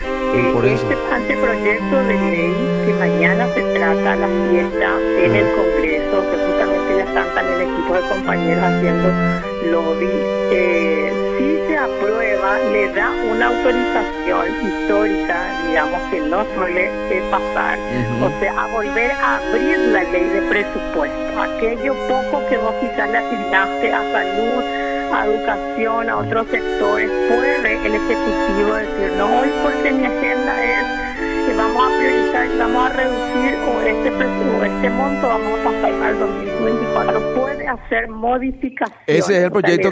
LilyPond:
<<
  \new Staff \with { instrumentName = "violin" } { \time 4/4 \tempo 4 = 51 c''2 d''2 | c''4 d''4 e''8 ais'16 g''16 f''8 e''8 | d''2 dis''4 f''4 | g''2 gis''2~ |
gis''2~ gis''8 fis''8 f''4~ | f''2~ f''8 fis''8 gis''8 a''8~ | a''8 fis''4 g''4 a''4 fis''8~ | fis''4 e''2 d''4 | }
  \new Staff \with { instrumentName = "violin" } { \time 4/4 g'4 c''2 b'4 | a'4 g'2 a'4 | b'2 c''4 ais'4~ | ais'4 c''2. |
cis''4. dis''4 c''4 cis''8~ | cis''2~ cis''8 a'8 b'8 cis''8~ | cis''8 a'4 b'4 a'4. | b'2 a'8 g'8 fis'4 | }
  \new Staff \with { instrumentName = "viola" } { \time 4/4 dis'2 gis'4 g'8 f'8 | e'4 d'4 c'2 | g'2. f'4 | dis'1 |
cis'8 fis'8 e'8 dis'4 gis'4.~ | gis'2~ gis'8 fis'4 e'8~ | e'8 d'2 e'8 fis'8 e'8 | d'2 cis'4 a4 | }
  \new Staff \with { instrumentName = "cello" } { \time 4/4 c'8 ais8 gis8 g8 f4 g4 | a4 b4 c'4 f4 | g2 c'4 d'4 | dis'4 c'4 gis2 |
cis'8 dis'8 c'4. gis4 cis'8~ | cis'2~ cis'8 d'4 cis'8~ | cis'8 c'4 b4 cis'8 d'8 cis'8 | b8 a8 g4 a4 d4 | }
>>